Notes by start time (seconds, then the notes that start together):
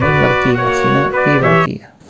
0.00 B3 F#4 B4 D5
0.54 A#3 C#5 F#5
1.11 B3 B4 D5
1.37 E3 G4 C#5 E5